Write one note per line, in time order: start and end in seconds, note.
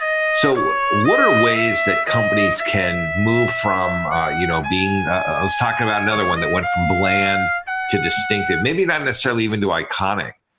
0.00 0.51 D#5
0.55 1.04 C#5
1.04 1.54 D#5
1.54 2.05 E5
2.05 2.56 D#5
2.58 4.11 E5
4.11 4.62 F#5
4.63 6.10 G#5
6.10 6.35 C#5
6.35 6.61 D#5
6.61 7.63 F5
7.66 8.68 F#5